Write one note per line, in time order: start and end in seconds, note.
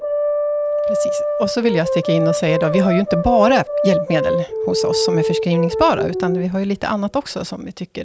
0.00 1.61 D5
1.61 1.81 A#4
1.82 2.03 C5
2.03 2.43 D5
2.44 2.63 C5
2.63 2.72 D5
2.72 2.83 C5
2.83 3.03 E5
3.06 3.24 D5
3.24 3.64 C5
3.66 4.06 D5
4.06 4.47 C5
4.49 5.49 A4
5.49 5.68 B4
5.68 5.89 A4
5.95 6.09 G4
6.09 6.50 F#4